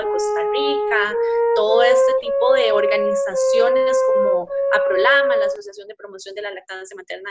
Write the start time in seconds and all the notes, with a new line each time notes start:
0.00 G#4
1.10 A#4
1.66 C5
2.22 C#5
3.32 C5
4.46 C#5